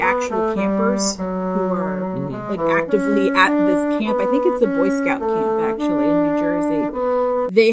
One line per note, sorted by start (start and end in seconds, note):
0.00 0.29 B3
0.30 0.55 A3
0.55 1.12 G3
1.18 2.31 F#3
2.31 2.55 G#3
2.55 2.84 E3
2.87 3.45 C#4
3.45 4.02 D4
4.04 4.60 B3
4.60 5.17 C#4
5.19 5.76 A3
5.76 6.92 D4
6.92 7.49 B3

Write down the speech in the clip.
actual campers who are Mhm. like actively at this camp, I think it's a Boy Scout camp actually in New Jersey. They